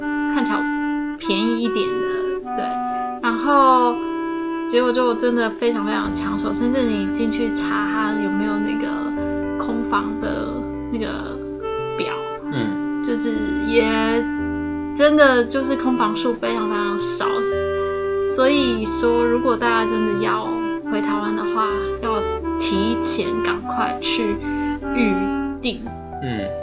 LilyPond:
\new Staff \with { instrumentName = "clarinet" } { \time 4/4 \tempo 4 = 75 d'4. e'8 fis'4 b4 | e'2. d'4~ | d'1~ | d'2~ d'8 a'4 d'8~ |
d'2.~ d'8 e'8~ | e'8 f'4 g'4. f'8 e'8~ | e'8 f'4 e'8 d'8 e'16 f'16 g'8 a'8 | e'4 f'8 b8 e'8 d'8 cis'4 | }